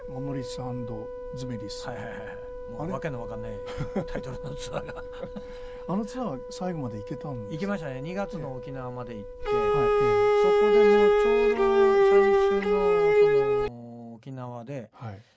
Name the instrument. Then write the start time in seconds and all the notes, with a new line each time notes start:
violin
0.00 B4
9.45 G#4
11.56 G4
12.63 G#4